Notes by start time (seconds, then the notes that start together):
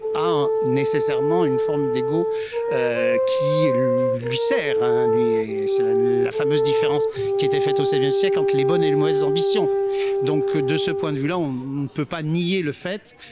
0.00 A4
2.52 A#4
2.94 C5
4.22 A#4
4.62 A4
5.47 G4
6.31 A4
7.14 G4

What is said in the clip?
a nécessairement une forme d'ego euh, qui lui sert. Hein, c'est la, fameuse différence qui était faite au XVIe siècle entre les bonnes et les mauvaises ambitions. Donc de ce point de vue-là, on ne peut pas nier le fait